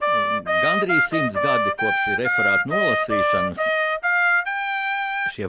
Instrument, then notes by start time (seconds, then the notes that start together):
trumpet
0.00 D5
0.45 D#5
0.88 F5
1.11 D#5
1.34 D5
1.77 G5
2.24 F5
2.69 D#5
3.09 D5
3.57 D#5
4.02 F5
4.45 G5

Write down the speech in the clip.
gandrīz simts gadi kopš šī referāta nolasīšanas. Šie